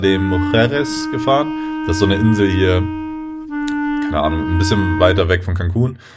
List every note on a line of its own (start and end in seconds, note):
0.00 0.70 D4
0.71 3.48 D#4
3.48 4.17 D4
4.18 5.23 D#4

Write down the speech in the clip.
de Mujeres gefahren. Das ist so eine Insel hier, keine Ahnung, ein bisschen weiter weg von Cancun.